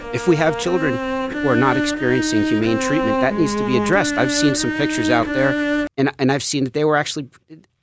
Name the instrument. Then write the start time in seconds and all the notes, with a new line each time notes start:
cello
0.00 A#3
0.65 C4
1.32 D4
1.97 D#4
2.65 C4
3.29 G#3
3.93 D4
4.57 D#4
5.25 D4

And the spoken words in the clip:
If we have children who are not experiencing humane treatment, that needs to be addressed. I've seen some pictures out there, and and I've seen that they were actually